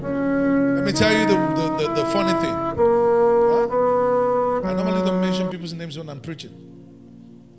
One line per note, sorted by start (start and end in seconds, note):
0.00 0.92 C#4
0.92 1.83 D#4
1.83 2.75 E4
2.76 3.68 A#3
3.69 4.61 B3
4.61 5.52 F#3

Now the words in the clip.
Let me tell you the, the, the, the funny thing. Yeah? I normally don't mention people's names when I'm preaching.